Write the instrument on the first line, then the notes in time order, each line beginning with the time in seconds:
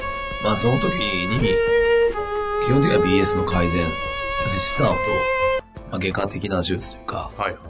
viola
0.00 C#5
1.42 A#4
2.13 G#4
3.50 C#5
4.91 C5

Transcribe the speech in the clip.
まあその時に、基本的には BS の改善、要するに資産をどう、まあ外科的な手術というか、はい。